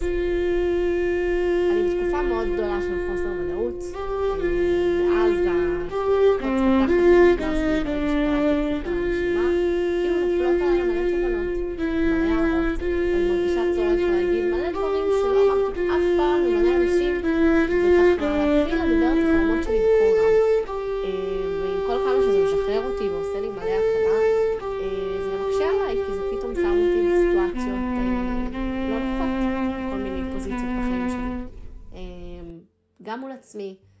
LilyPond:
\new Staff \with { instrumentName = "viola" } { \time 4/4 \tempo 4 = 61 f'1 | g'8 f'4. g'8 c'8 f'8 dis'8 | d'4 f'2. | e'4 f'2 g'4 |
f'4. e'8 f'8 d'8 e'4 | a'4 g'2. | a'4 g'2 f'4 | b4 c'2 b4 | }